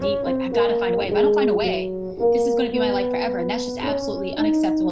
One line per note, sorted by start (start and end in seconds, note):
0.00 0.25 C#4
0.25 0.52 C4
0.52 1.06 A#3
1.09 1.61 G#3
1.61 2.16 F#3
2.19 2.72 A#3
2.72 3.82 B3
3.83 4.36 C#4
4.36 4.90 D#4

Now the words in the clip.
deep. Like, I got to find a way. If I don't find a way, this is going to be my life forever. And that's just absolutely unacceptable.